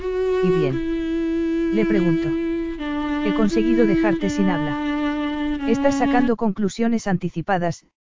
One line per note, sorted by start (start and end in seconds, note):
0.00 0.70 F#4
0.71 2.78 E4
2.78 3.48 D4
3.50 4.19 E4
4.19 5.59 D4
5.59 6.28 C#4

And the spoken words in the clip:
¿Y bien? Le preguntó. He conseguido dejarte sin habla. Estás sacando conclusiones anticipadas,